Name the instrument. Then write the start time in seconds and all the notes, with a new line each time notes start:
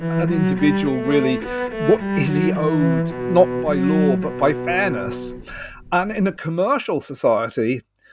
cello
0.00 E3
0.29 F#3
0.59 G3
0.86 A3
1.43 B3
1.71 A3
1.99 G3
2.27 F#3
2.55 E3
3.10 B2
3.67 F#3
4.25 B2